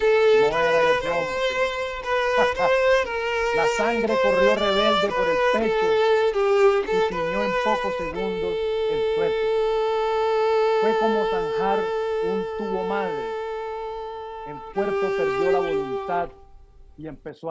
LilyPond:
\new Staff \with { instrumentName = "violin" } { \time 4/4 \tempo 4 = 118 a'4 b'4 c''2 | b'4 c''4 ais'2 | c''4 d''4 b'4 a'4~ | a'8 g'4 a'8 b'2 |
a'1~ | a'1~ | a'1~ | a'4 g'2. | }